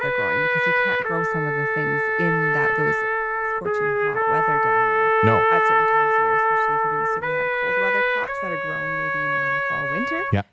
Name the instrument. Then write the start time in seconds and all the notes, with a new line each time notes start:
trumpet
0.00 B4
1.04 A4
3.64 G#4
4.15 A4
7.22 B4
8.27 C#5